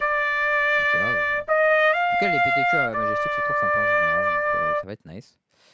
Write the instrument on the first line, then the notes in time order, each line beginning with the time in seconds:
trumpet
0.00 D5
1.48 D#5
1.93 F5
2.93 D5